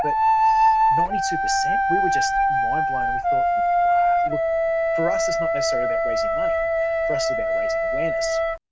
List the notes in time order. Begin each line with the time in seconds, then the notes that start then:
0.00 A5
1.09 G5
3.22 F5
4.29 E5